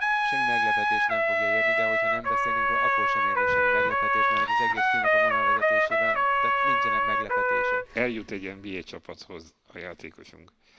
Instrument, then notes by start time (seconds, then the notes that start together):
trumpet
0.00 G#5
1.09 E5
2.24 C#5
3.35 B4
3.89 C#5
4.47 A#5
4.76 F#5
5.04 D#5
5.30 C#5
5.60 D#5
5.90 E5
6.15 C#5
7.29 B4